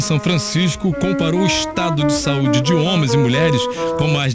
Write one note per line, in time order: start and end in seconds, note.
0.00 0.87 G#3
0.90 1.34 C#4
1.34 1.74 D#4
1.74 1.96 E4
1.98 2.20 D4
2.22 2.43 C#4
2.43 2.64 D4
2.64 2.83 B3
2.83 3.05 G#3
3.06 3.28 A#3
3.31 3.74 B3
3.74 4.18 E3